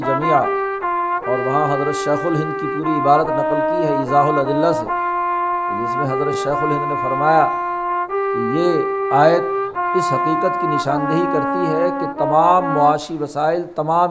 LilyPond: \new Staff \with { instrumentName = "trombone" } { \time 4/4 \tempo 4 = 148 e'8 f'8 g'4 f'4 g'4~ | g'2. f'4 | dis'2 f'4 dis'4 | f'2. g'4 |
f'1 | g'1 | f'2~ f'8. dis'16 cis'4~ | cis'2 dis'4 cis'4 | }